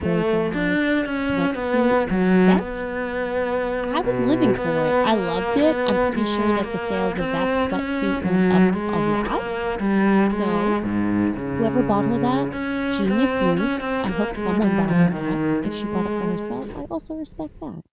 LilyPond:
\new Staff \with { instrumentName = "cello" } { \time 4/4 \tempo 4 = 115 a4 d'4 cis'4 b4 | fis4 b2~ b8. b,16~ | b,8. b4 ais4 b4 gis16~ | gis8. ais4 c'4 cis'4 fis16~ |
fis8. gis4 ais4 g4 gis16~ | gis8. gis,4 cis2~ cis16 | cis'4 c'4 cis'8 c'8 ais8 gis8 | g8 f8 dis4 gis2 | }